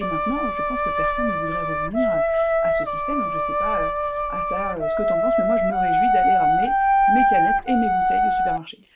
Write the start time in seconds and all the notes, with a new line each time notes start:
0.00 D5
1.93 E5
2.85 D5
4.79 E5
5.71 F#5
6.65 G5
7.64 F#5